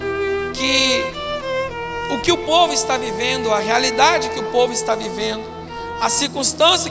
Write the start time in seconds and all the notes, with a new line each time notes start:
0.00 G4
0.55 C5
1.13 D5
1.41 C5
1.69 A#4
2.27 A4
5.67 A#4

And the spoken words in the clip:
que o que o povo está vivendo, a realidade que o povo está vivendo, a circunstância